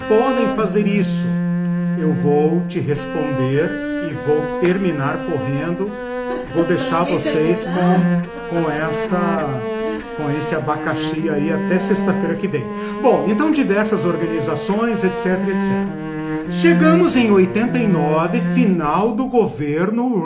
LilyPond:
\new Staff \with { instrumentName = "cello" } { \time 4/4 \tempo 4 = 102 c'4 f2.~ | f4 c'4 d'4 b4 | c'2 b4 c'4 | a4 f4 ais4 a8 g8 |
a4 ais4 dis4 g4~ | g4 gis2 a4~ | a4 ais4 g4 dis4 | f4 ais,4 e4 f4 | }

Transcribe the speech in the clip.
podem fazer isso? Eu vou te responder e vou terminar correndo. Vou deixar vocês com, com essa com esse abacaxi aí até sexta-feira que vem. Bom, então diversas organizações, etc, etc. Chegamos em 89, final do governo